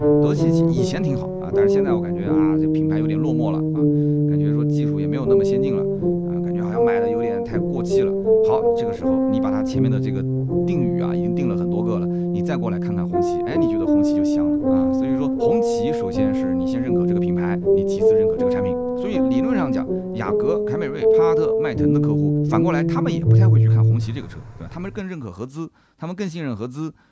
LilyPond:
\new Staff \with { instrumentName = "tuba" } { \time 4/4 \tempo 4 = 80 d8 e8 fis4 g8 f8 dis4~ | dis4 d2 g4 | f4 ais4 f8 g8 a8 ais8 | c'4 c4 f2~ |
f4. f'8 e'8 d'4 c'8~ | c'8 ais4 c'4 f4 g8 | a8 b4 c'4 fis8 gis4 | a4 d4 e4 a,4 | }